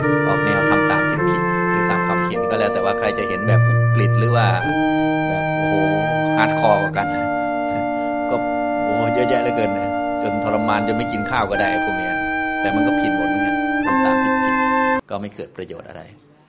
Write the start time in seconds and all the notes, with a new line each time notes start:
0.00 D3 F4 A#4 D5
0.58 D#3
1.17 F3 A4 C5
2.31 A#3 A#4 D5
3.45 A#2
4.59 D#3 D#4 G5
6.94 A#3 D4 F5
11.53 D#4 G5
12.70 D4
13.82 C4 C5 A5